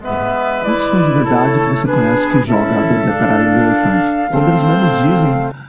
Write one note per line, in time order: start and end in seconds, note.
0.00 1.22 G#3
0.00 0.64 B3
0.00 1.24 B4
0.00 0.63 E5
0.63 1.82 E4
0.63 1.24 D5
1.24 1.86 A3
1.24 1.85 A4
1.24 1.85 C#5
1.82 2.46 B3
1.82 2.44 D4
1.82 2.47 G#4
1.82 2.46 B4
2.46 3.07 C#4
2.46 3.05 E4
2.46 4.30 A4
2.46 3.07 E5
3.05 4.27 D4
3.05 4.30 D4
3.05 5.52 F5
4.30 5.52 A3
4.30 5.52 C4
4.30 5.52 C5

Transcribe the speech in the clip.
Uhum. Quantos fãs de verdade que você conhece que joga a bandeira da Arara do Elefante? Quando eles mesmos dizem